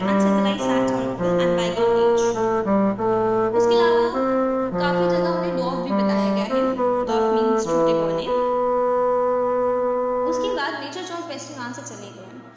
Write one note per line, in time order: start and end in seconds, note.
0.00 0.56 G3
0.56 1.15 C3
1.18 1.75 F3
1.75 2.34 A#3
2.34 2.63 A3
2.64 2.94 G3
2.97 3.51 A3
3.51 4.10 A#3
4.12 4.71 C4
4.71 5.87 F3
5.87 6.46 G3
6.48 6.75 C4
6.75 7.05 B3
7.06 7.63 A3
7.63 8.22 E3
8.25 10.58 B3